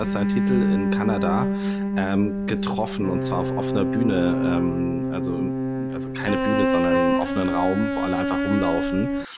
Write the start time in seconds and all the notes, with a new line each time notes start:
0.02 G3
3.01 C3
6.26 C4
7.24 C#4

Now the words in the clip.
ist sein Titel, in Kanada, ähm, getroffen und zwar auf offener Bühne, ähm, also, also keine Bühne, sondern im offenen Raum, wo alle einfach rumlaufen.